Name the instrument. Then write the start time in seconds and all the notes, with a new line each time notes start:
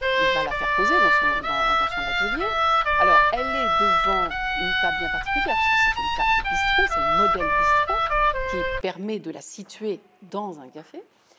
oboe
0.01 C5
0.50 D5
1.42 E5
1.90 F5
2.39 E5
2.84 D5
3.36 E5
4.29 F#5
5.25 G5
5.47 A5
5.95 A#5
6.18 A5
6.44 G5
6.89 E5
7.39 D5
7.86 E5
8.09 D5
8.33 C5